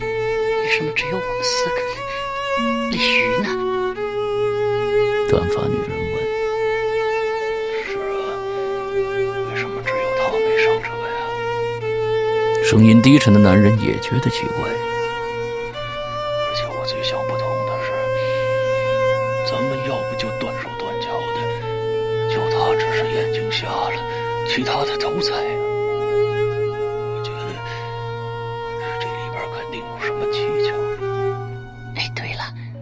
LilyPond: \new Staff \with { instrumentName = "violin" } { \time 4/4 \tempo 4 = 61 a'4 b'4 cis''4 b'8 fis'8 | gis'2 a'2 | g'2 c''8 a'8 ais'4 | a'4 c''4 ais'2 |
d''4 c''2.~ | c''4 ais'4 a'2 | ais'4 gis'2. | ais'2~ ais'8 gis'4 g'8 | }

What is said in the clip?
为什么只有我们四个呢？李鱼呢？短发女人问。是啊，为什么只有他没上车呀？声音低沉的男人也觉得奇怪，而且我最想不通的是，咱们要不就断手断脚的，就他只是眼睛瞎了，其他的都在啊。我觉得边肯定有什么蹊跷。哎，对了，